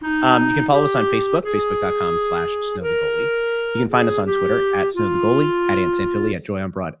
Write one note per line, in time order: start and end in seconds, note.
0.01 0.71 D#4
0.71 1.41 G4
1.42 2.80 G#4
2.80 3.86 A#4
3.90 4.24 G#4
4.24 4.93 G4
4.93 6.34 F4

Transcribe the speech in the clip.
Um, you can follow us on Facebook, facebook.com slash snowthegoalie. You can find us on Twitter at snowthegoalie, at Ant Sanphilly, at Joy on Broad,